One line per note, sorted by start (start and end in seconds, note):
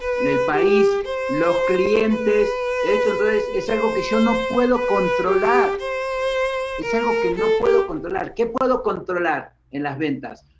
0.00 0.52 B4
0.52 1.04 G4
1.04 2.09 C5
2.09 3.66 B4
3.66 4.72 C5
4.75 5.26 B4
5.26 5.78 G4
5.79 6.81 C5
6.81 7.34 A#4
7.36 7.62 A4
7.63 7.89 G4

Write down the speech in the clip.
en el país, los clientes, esto entonces es algo que yo no puedo controlar. Es algo que no puedo controlar. ¿Qué puedo controlar en las ventas?